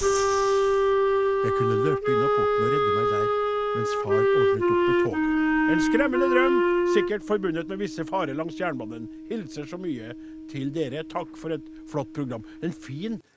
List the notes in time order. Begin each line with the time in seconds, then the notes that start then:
0.00 G4
2.02 G#4
4.07 G4
4.58 F4
5.09 D#4
6.10 F4
7.11 D#4